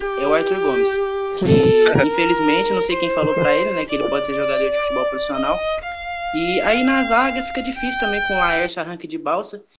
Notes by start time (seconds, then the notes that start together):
0.00 G4
1.46 A4
1.94 A#4
2.89 C5
3.88 D5
5.32 D#5
5.82 F5
7.75 G5